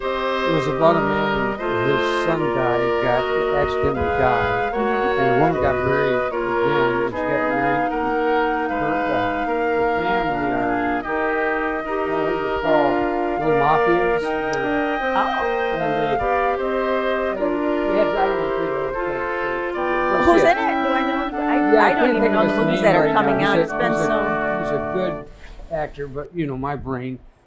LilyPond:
<<
  \new Staff \with { instrumentName = "flute" } { \time 4/4 \tempo 4 = 76 dis''2. d''4 | dis''4 f''4 fis''8 f''8 dis''4 | cis''4 dis''8 f''8 fis''4 f''4~ | f''2 dis''2 |
f''2 g''2 | f''4 dis''4 d''4 c''4~ | c''4 g''2 fis''4 | e''2 d''2 | }
  \new Staff \with { instrumentName = "oboe" } { \time 4/4 c''4 ais'4 c''4 ais'4~ | ais'4 b'4 cis''4 b'4 | ais'4 gis'4 ais'4 b'4 | ais'4. gis'8 g'4 ais'4~ |
ais'4 d''4 dis''2~ | dis''8 d''8 c''4 ais'2 | a'4 d''4 e''4 a'4 | b'4 a'8 g'8 fis'2 | }
  \new Staff \with { instrumentName = "clarinet" } { \time 4/4 g'2 f'2 | fis'4 gis'4 fis'2 | f'4 dis'2.~ | dis'4 d'4 dis'4 g'4 |
f'4 ais'2 c''4~ | c''8 g'4. f'4 g'4 | f'2 e'4 d'4~ | d'4 cis'4 a2 | }
  \new Staff \with { instrumentName = "bassoon" } { \time 4/4 c'4 g4 a4 ais4~ | ais4 gis4 ais4 b4 | ais4 b4 ais4 gis4 | ais4 ais,4 dis4 dis'4 |
d'4 ais4 dis'8 d'8 c'8 ais8 | a8 b8 c'4 d'4 e'4 | f'4 b4 cis'4 d'4 | g4 a4 d2 | }
>>